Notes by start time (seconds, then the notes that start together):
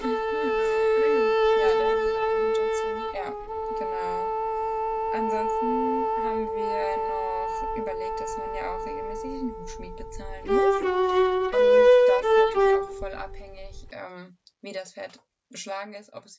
0.00 A4
3.14 G#4
3.47 A4
10.47 G4
10.82 F#4
11.52 B4
12.21 A4
12.54 G4